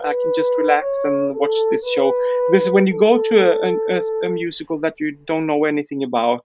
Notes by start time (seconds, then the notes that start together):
0.00 B4
0.78 C#5
1.32 A4
1.82 B4
2.90 A4